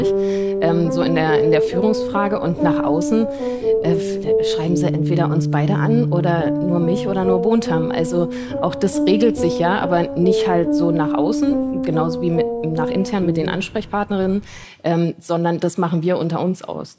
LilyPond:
\new Staff \with { instrumentName = "tuba" } { \time 4/4 \tempo 4 = 141 g2 c'4 a4 | b4 cis'4 d'4. cis'8 | b8 a8 g4 a4 d4~ | d2. d'4 |
b4 ais4 b2 | cis'4 d'4 b4 cis'4 | a4 d'2 c'4 | b4 ais4 b4 e8 fis8 | }